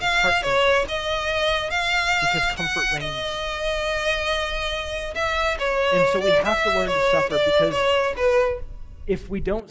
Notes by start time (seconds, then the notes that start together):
0.00 F5
0.42 C#5
0.88 D#5
1.70 F5
2.56 F#5
2.99 D#5
5.14 E5
5.59 C#5
6.20 D5
6.45 E5
6.86 C#5
7.30 D5
7.71 C#5
8.16 B4